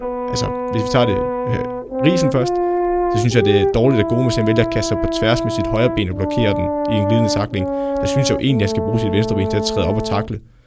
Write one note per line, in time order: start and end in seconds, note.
0.00 1.87 B3
1.89 2.34 C4
2.34 3.28 F4
3.29 3.73 G4
3.73 6.08 E4
6.10 7.49 D4
7.49 8.42 C#4
8.43 10.30 A3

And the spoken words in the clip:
altså, hvis vi tager det øh, risen først, så synes jeg, det er dårligt, at Gomes vælger at kaste sig på tværs med sit højre ben og blokere den i en glidende takling. Der synes jeg jo egentlig, at han skal bruge sit venstre ben til at træde op og takle.